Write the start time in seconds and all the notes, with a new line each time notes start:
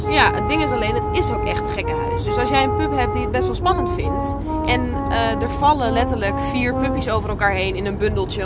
0.00 G#4
1.81 A#4
2.22 G#4
3.32 F#4
3.58 F4
3.98 C#4
4.42 D#4
4.86 C#4
5.80 C4
6.20 C#4
6.67 C4